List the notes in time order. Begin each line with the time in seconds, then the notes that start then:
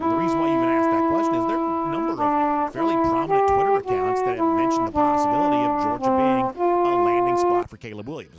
0.00 E4
2.15 D4
2.74 E4
3.26 G4
3.83 F#4
4.34 E4
4.91 D4
5.98 C4
6.54 F4